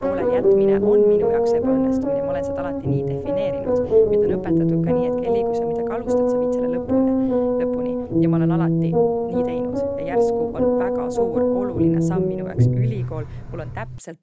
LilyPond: \new Staff \with { instrumentName = "tuba" } { \time 4/4 \tempo 4 = 148 cis'8 b8 g4 gis4 ais4 | c'4 cis'2 cis4 | cis'4 b8 a8 gis8 fis8 e4 | b4 ais2 b4~ |
b4 c'4 b2 | e2 ais4 b4 | cis'4 ais4 b4. ais8 | b4 e4 fis4 b,4 | }